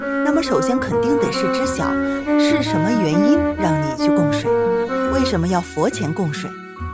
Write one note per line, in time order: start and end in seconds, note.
0.00 0.44 C#4
0.44 0.88 C4
0.90 1.32 A#3
1.32 1.76 C4
1.76 2.21 C#4
2.25 2.64 D4
2.64 3.09 D#4
3.11 3.55 D4
3.56 3.97 D#4
3.97 4.42 D4
4.44 4.87 A#3
4.87 5.32 C4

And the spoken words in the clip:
那么首先肯定得是知晓是什么原因让你去供水，为什么要佛前供水？